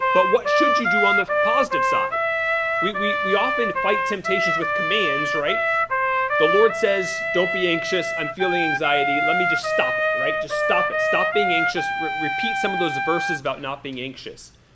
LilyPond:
\new Staff \with { instrumentName = "trumpet" } { \time 4/4 \tempo 4 = 143 c''4 d''4 f''4 d''4 | c''4 e''2 d''4~ | d''4 c''4 e''4 d''4~ | d''4 e''4 c''4 d''4 |
e''1 | g''4 f''2 dis''4~ | dis''4 d''4 dis''4 f''4 | g''1 | }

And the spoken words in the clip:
But what should you do on the positive side? We, we, we often fight temptations with commands, right? The Lord says, Don't be anxious. I'm feeling anxiety. Let me just stop it, right? Just stop it. Stop being anxious. Re- repeat some of those verses about not being anxious.